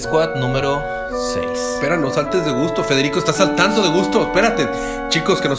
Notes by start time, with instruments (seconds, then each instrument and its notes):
0.00 tuba A#3, trombone F#4, horn C#5, trumpet F#5
1.08 tuba B3, horn B4, trumpet D5
2.22 tuba C#4, trombone E4, horn A4, trumpet E5
3.34 tuba D4, trombone D4, trumpet F#5
3.88 horn B4
4.44 tuba A#3, trombone C#4, horn C#5